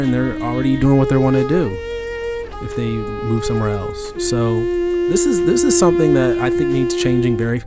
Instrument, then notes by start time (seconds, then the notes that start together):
viola
0.00 D#4
0.84 G#4
1.64 A#4
2.52 G#4
4.15 F4